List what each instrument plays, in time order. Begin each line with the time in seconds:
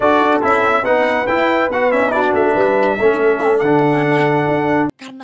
0.00 tuba D4, trombone F#4, horn A4, trumpet D5
0.41 tuba C#4, trombone E4, trumpet E5
0.83 tuba B3, trombone D#4, horn B4, trumpet F#5
1.26 tuba E4, trombone E4, trumpet G5
1.69 tuba B3, trombone F#4, trumpet F#5
1.91 trombone C#4, trumpet E5
2.11 trombone D4, horn F#4, trumpet D5
2.33 tuba A3, trumpet E5
2.52 tuba G3, horn B4
2.98 tuba A3, trombone C#4, horn A4
3.59 tuba D3, trombone D4, trumpet F#5
4.48 tuba D4